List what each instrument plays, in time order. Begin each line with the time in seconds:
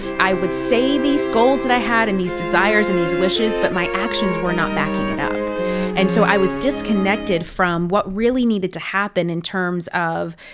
0.00 cello C3, viola E4, violin G4 C5
2.24 cello G#3, viola F4, violin C5 F5
2.97 cello C#4
3.34 cello C4, violin A4 D#5
3.71 cello A#3, violin A#4 C#5
4.07 cello G#3
4.45 cello G3, viola D#4, violin D#5
4.83 violin C#5
5.17 cello G#3, violin G#4 C5
5.58 cello F#3
5.93 cello F3, viola C#4, violin C#5
6.31 cello C#3
6.67 cello G#2, violin D#5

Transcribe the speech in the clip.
I would say these goals that I had and these desires and these wishes, but my actions were not backing it up. And so I was disconnected from what really needed to happen in terms of